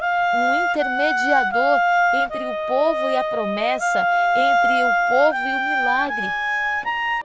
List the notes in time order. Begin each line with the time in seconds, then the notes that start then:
0.00 F5
0.78 F#5
1.51 F5
2.29 D#5
3.79 F5
5.31 G5
6.07 G#5
6.84 A#5